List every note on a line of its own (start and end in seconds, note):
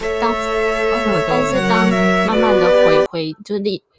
0.00 1.53 A3
0.00 1.52 A4
0.00 2.32 C#5
0.00 1.54 E5
1.52 2.29 F#3
1.52 2.29 A#4
1.52 1.90 F#5
1.90 2.29 E5
2.29 3.06 B3
2.29 2.69 F#4
2.29 3.06 B4
2.29 3.06 D5
2.70 3.06 G4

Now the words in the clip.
当、哦、嗯，但是当慢慢的回回就是你